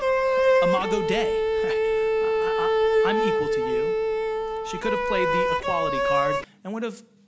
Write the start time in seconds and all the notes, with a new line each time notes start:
0.00 C5
0.82 A4
4.81 B4
5.62 C#5